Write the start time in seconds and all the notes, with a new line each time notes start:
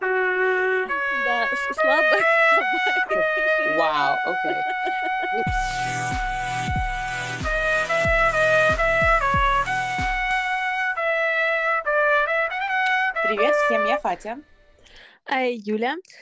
0.01 F#4
0.88 C#5
1.77 D#5
2.20 E5
2.61 F#5
3.08 D#5
3.93 F#5
7.43 D#5
7.88 E5
8.32 D#5
8.77 E5
9.20 C#5
9.66 F#5
10.95 E5
11.85 D5
12.26 E5
12.50 F#5
12.60 G5
12.68 F#5
13.14 E5
13.37 D5